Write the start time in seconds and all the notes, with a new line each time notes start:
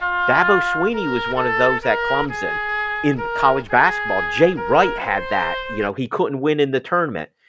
0.00 F4
0.92 A#4
1.35 A4
1.82 A#4
2.29 G#4
3.17 A#4
3.68 G#4
4.56 A#4
5.01 C5